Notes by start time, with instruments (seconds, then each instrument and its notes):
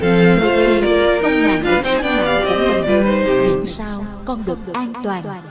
0.00 cello F3, viola C4, violin A4 F5
0.40 cello A3, viola F4, violin C5
0.81 cello A#3, violin A#4 D5
1.20 viola D#4, cello D#4, violin G5
1.60 cello D4, viola F4, violin B4 F5
1.82 cello C4, viola D#4, violin C5 G5
1.97 cello B3, violin D5 G5 G#5
2.04 viola D4
2.25 viola G4, violin F5
2.44 cello C4, violin D#5
2.61 violin C5
2.82 cello G3, viola F4, violin B4 D5
3.04 viola D#4, violin C5
3.24 cello C3, violin G4